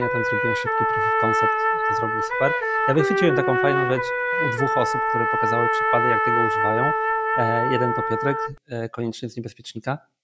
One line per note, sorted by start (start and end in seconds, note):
0.00 0.65 B4
0.65 2.29 A4
2.29 2.61 B4
2.61 2.94 A4
2.98 3.27 G4
3.27 3.93 F#4
3.96 4.57 B4
4.57 8.53 A4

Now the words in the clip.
Ja tam zrobiłem szybki proof of concept, to zrobił super. Ja wychwyciłem taką fajną rzecz u dwóch osób, które pokazały przykłady, jak tego używają. E, jeden to Piotrek, e, konieczny z niebezpiecznika.